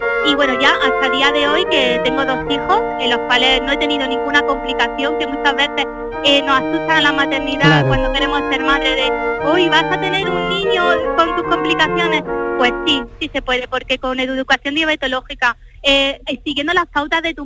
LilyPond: <<
  \new Staff \with { instrumentName = "trumpet" } { \time 4/4 \tempo 4 = 147 f''4 e''4 f''4 d''4 | dis''4 g''4 f''2~ | f''1~ | f''2. g''4~ |
g''2. gis''4~ | gis''4 g''4 f''4 g''4~ | g''4 f''4 dis''4 cis''4 | c''2 ais'2 | }
  \new Staff \with { instrumentName = "horn" } { \time 4/4 cis''4 c''2 ais'4~ | ais'1~ | ais'1~ | ais'1~ |
ais'2. c''4 | ais'1~ | ais'4 a'4 ais'8 c''4 ais'8~ | ais'4 a'4 f'2 | }
  \new Staff \with { instrumentName = "trombone" } { \time 4/4 ais'8 gis'8 g'4 f'2 | dis'2 d'2~ | d'1~ | d'2. dis'4~ |
dis'1 | f'4 dis'4 d'4 dis'4 | d'4 c'4 ais8 c'8 cis'8 f'8 | fis'4 f'8 dis'8 cis'2 | }
  \new Staff \with { instrumentName = "tuba" } { \time 4/4 ais4 c'8 ais8 a4 ais8 gis8 | g8 f8 dis4 ais2~ | ais1~ | ais2. dis'4 |
dis4 dis'4 d'4 c'4 | d'4 dis'4 ais4 dis4~ | dis4 f4 g8 a8 ais4 | dis4 f4 ais2 | }
>>